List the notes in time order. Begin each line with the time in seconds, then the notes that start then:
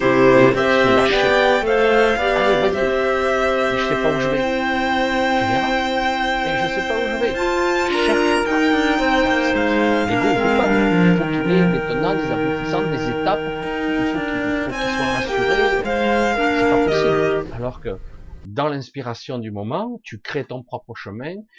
0.00 C3 E4 G4 C5
0.53 C4 G4 C5 E5
1.10 B3 D5 G5
1.61 A3 A4 F5
1.67 C5
2.16 B3 G4 D5
2.73 C4 C5 E5
4.36 E4 G5
7.34 F4 A5
7.89 D4 A#4 A#5
8.45 D#4 G5
8.72 D4
8.98 C4 C5
9.26 A#3
9.53 G#3 F5
10.07 A#3 D4 A#4
10.35 G#3 C4
10.64 G3 D4
10.90 F3
11.17 D#3 D#4 G5
11.45 F3
11.74 D#3
13.62 D#4
14.15 D4
14.70 C4 C5 G#5
15.23 A#3 G4 G5
15.83 G#3 C5 F5
16.35 A#3 D4 A#4
16.87 D#3 G4 D#5